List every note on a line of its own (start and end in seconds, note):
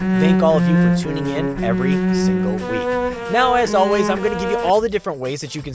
0.00 0.51 F#3
0.51 1.03 F3
1.04 1.56 C#3
1.56 2.60 F#3
2.60 3.12 B3
3.12 3.64 A#3
3.67 4.17 G#3
4.17 4.69 A#3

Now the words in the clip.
Thank all of you for tuning in every single week. Now, as always, I'm going to give you all the different ways that you can